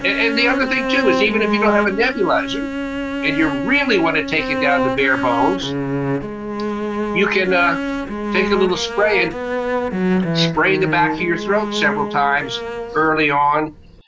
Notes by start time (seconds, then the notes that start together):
0.00 C#4
0.64 C4
1.28 G#3
1.88 C#4
4.36 C4
4.98 C#4
5.61 C#3
6.21 G#3
7.45 C#4
8.08 G#3
8.70 A#3
9.31 B3
9.91 F#3
10.23 E3
10.56 D#3
11.17 G#3
12.37 A#3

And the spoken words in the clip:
And, and the other thing too is even if you don't have a nebulizer, and you really want to take it down to bare bones, you can uh, take a little spray and spray the back of your throat several times early on.